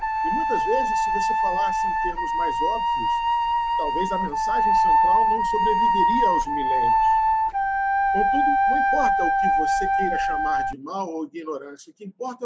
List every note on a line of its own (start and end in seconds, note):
0.00 2.14 A5
2.15 4.29 A#5
4.31 5.36 A5
5.36 6.43 A#5
6.44 7.51 A5
7.52 10.73 G5